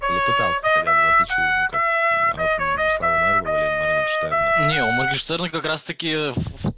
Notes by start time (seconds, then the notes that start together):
0.01 C#5
0.62 D#5
0.85 E5
1.28 F#5
1.72 E5
2.37 D#5
2.59 C#5
2.77 D#5
3.01 E5
3.45 D#5
4.30 E5
4.71 F#5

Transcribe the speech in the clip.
Или пытался хотя бы, в отличие, ну, как а вот Слава Мерлова или Моргенштерна. Не, у Моргенштерна как раз-таки